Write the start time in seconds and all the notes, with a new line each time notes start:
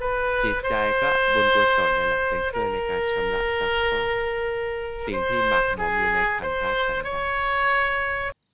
0.00 B4
0.62 C5
2.52 A#4
5.12 C5
5.77 G#4
6.42 C5
7.03 C#5